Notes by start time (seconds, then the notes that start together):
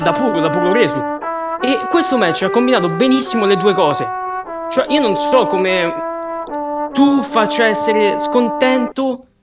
0.00 D4
1.21 E4
1.60 F#4
2.43 G4
3.24 F#4
4.46 E4
4.86 D4
5.66 E4
6.49 D4
6.90 C#4
7.29 D4